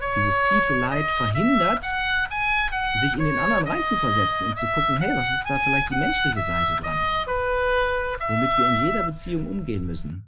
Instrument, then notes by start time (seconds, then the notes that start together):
oboe
0.00 C#5
0.90 D#5
1.33 E5
1.82 F#5
2.30 G#5
2.71 F#5
3.19 C#5
3.65 D#5
4.55 E5
5.00 F#5
5.45 G#5
5.91 F#5
6.35 E5
6.82 D#5
7.27 B4
8.19 E5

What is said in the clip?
dieses tiefe Leid verhindert, sich in den anderen reinzuversetzen und zu gucken, hey, was ist da vielleicht die menschliche Seite dran? Womit wir in jeder Beziehung umgehen müssen.